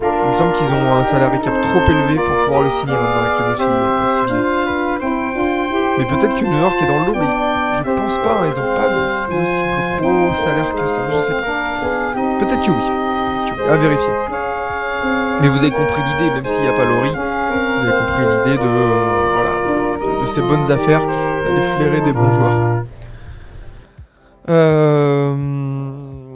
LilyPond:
<<
  \new Staff \with { instrumentName = "oboe" } { \time 4/4 \tempo 4 = 84 ais'2 c''4 d''8 dis''8 | f''4 e''4 f''4 g''4~ | g''4 a''4 g''4 e''4 | f''4 gis''4 g''4 f''4~ |
f''4 dis''2. | f''2 g''4 gis''4 | f''2 d''2 | dis''4 d''8 c''4. ais'4 | }
  \new Staff \with { instrumentName = "flute" } { \time 4/4 f'4 g'4 a'4 ais'4 | d''4 c''4. b'8 c''4~ | c''2 d''4 c''4~ | c''1 |
ais'8 gis'8 g'2 c''4 | cis''2. c''4 | gis'8 ais'8 c''4 ais'2~ | ais'8 a'8 ais'4. a'8 f'4 | }
  \new Staff \with { instrumentName = "saxophone" } { \time 4/4 d'4 dis'2 f'8 g'8 | gis'4 g'4 f'4 e'8 f'8 | g'8 e'8 f'4 d'4 g'4 | c'4 f'4 dis'4. d'16 c'16 |
d'4 dis'2 gis'4~ | gis'2 ais'4 dis'4 | cis'4 c'4 f'2 | dis'8 f'8 g'4 f'8. dis'16 d'4 | }
  \new Staff \with { instrumentName = "tuba" } { \time 4/4 ais4 dis'8 d'8 c'4 ais4 | b4 c'4 d'4 c'8 d'8 | e'8 c'8 f'4 b4 c'8 ais8 | gis8 g8 f4 c'8 ais8 gis8 a8 |
ais8 b8 c'2 gis4 | cis'4 c'4 ais4 gis4 | cis'8 c'8 ais8 a8 ais4. d'8 | g8 f8 dis4 f4 ais,4 | }
>>